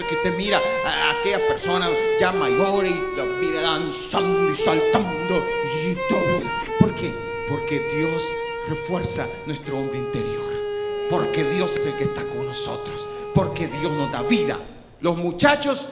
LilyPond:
\new Staff \with { instrumentName = "violin" } { \time 4/4 \tempo 4 = 131 ais'4 c''4 ais'4 a'8 g'8 | a'4 g'4 fis'2~ | fis'4 g'4 a'4 ais'4~ | ais'4 c''4 ais'8 a'8 ais'4~ |
ais'1~ | ais'4 gis'2.~ | gis'1~ | gis'2 ais'4 gis'4 | }